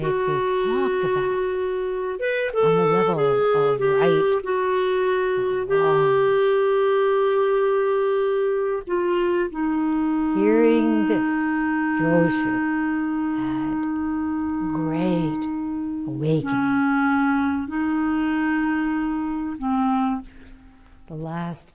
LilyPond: \new Staff \with { instrumentName = "clarinet" } { \time 4/4 \tempo 4 = 95 fis'2.~ fis'8 b'8 | a'4 gis'4 g'4 fis'4~ | fis'4 g'2.~ | g'2 f'4 dis'4~ |
dis'1~ | dis'1~ | dis'2 cis'2 | dis'2. c'4 | }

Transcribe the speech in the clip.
it be talked about on the level of right or wrong? Hearing this, Joshu had great awakening. The last